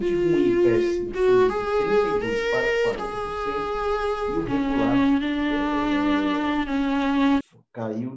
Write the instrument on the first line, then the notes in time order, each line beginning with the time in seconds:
viola
0.00 F4
1.14 F#4
1.49 G#4
2.21 A#4
2.98 G#4
4.46 C#4
5.21 D4
6.67 C#4